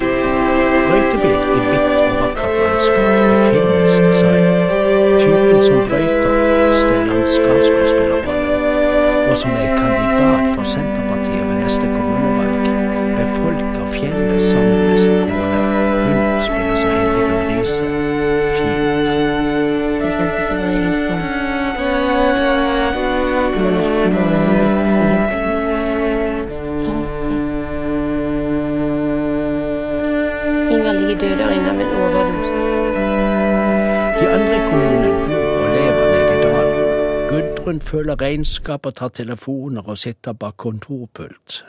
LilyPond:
<<
  \new Staff \with { instrumentName = "violin" } { \time 4/4 \tempo 4 = 51 c''4 d''4 e''4 d''4~ | d''4 e''4 c''4 d''4 | e''4 d''2.~ | d''4 e''2 fis''4~ |
fis''4 e''8 fis''2~ fis''8~ | fis''8 e''2 fis''4.~ | fis''1 | e''2 d''2 | }
  \new Staff \with { instrumentName = "violin" } { \time 4/4 g'2 c''2~ | c''4 b'4 a'4 g'4~ | g'1 | a'4 b'4 a'2~ |
a'2~ a'8 cis''4 fis'8~ | fis'8 b'4 a'2~ a'8~ | a'2. b'4~ | b'4 a'8 g'8 fis'2 | }
  \new Staff \with { instrumentName = "viola" } { \time 4/4 e'4 d'4 a'2 | g'4 e'2 d'4 | c'4 b2. | d'2 cis'4 d'4~ |
d'2~ d'8 cis'4 d'8~ | d'4. cis'4 d'4.~ | d'1~ | d'4 cis'4 a2 | }
  \new Staff \with { instrumentName = "cello" } { \time 4/4 c'4 b4 a8 g8 f4 | g4 gis4 a4 b4 | c'4 g2. | fis4 g4 a4 d4~ |
d4 d'4 cis'8 b8 ais8 b8 | a8 g4 a4 d4.~ | d4. d'4 cis'8 b8 a8 | g4 a4 d2 | }
>>